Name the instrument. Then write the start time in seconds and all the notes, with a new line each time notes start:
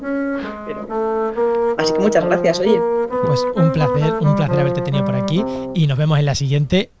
bassoon
0.00 C#4
0.41 G#3
0.88 A3
1.34 A#3
1.76 D#3
2.19 F3
2.64 A#3
3.09 B3
3.56 C4
3.77 B3
3.99 A3
4.22 G3
4.47 F3
4.91 G3
5.34 C3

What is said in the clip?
Pero... Así que muchas gracias, oye. Pues un placer, un placer haberte tenido por aquí y nos vemos en la siguiente